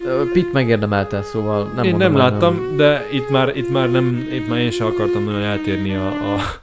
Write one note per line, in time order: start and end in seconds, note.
0.00 0.58 F4
0.59 2.34 G#4
2.34 2.93 F#4
2.95 3.53 G#4
3.55 4.13 F4
4.13 4.69 D#4
4.69 5.28 F4
5.30 5.88 D#4
5.88 6.45 D4